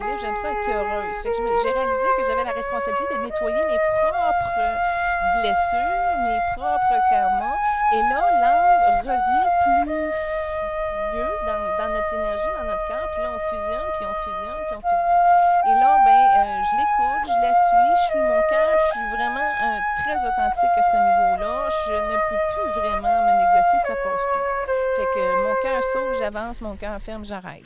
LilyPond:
\new Staff \with { instrumentName = "flute" } { \time 4/4 \tempo 4 = 73 gis'4. ais'8 c''4 cis''4 | dis''4 f''2. | fis''4 gis''4 f''4 fis''8 f''8 | dis''1~ |
dis''2 f''4 g''4 | gis''4 f''4 dis''4 gis''4~ | gis''8 fis''8 f''4 dis''2 | f''4 cis''4 c''2 | }